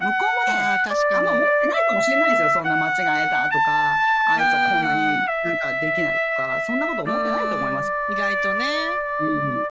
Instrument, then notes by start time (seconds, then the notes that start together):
trumpet
0.00 F#5
0.89 D5
1.73 E5
2.64 F#5
3.51 A5
4.39 G5
4.83 F#5
5.27 E5
7.05 D5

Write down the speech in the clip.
向こうもね、ああ、んま持ってないかもしれないですよ。そんな間違えたとか、あいつはこんなになんかできないとか、そんなこと思ってないと思いますよ。うん。意外とね。うん。